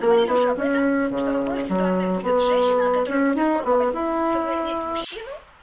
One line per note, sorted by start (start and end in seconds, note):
0.00 0.27 A#3
0.27 0.55 B3
0.57 1.10 C#4
1.10 1.66 C#3
1.69 2.22 F#3
2.22 3.06 B3
3.07 3.35 C#4
3.35 3.63 D#4
3.64 3.92 B3
3.93 5.04 E4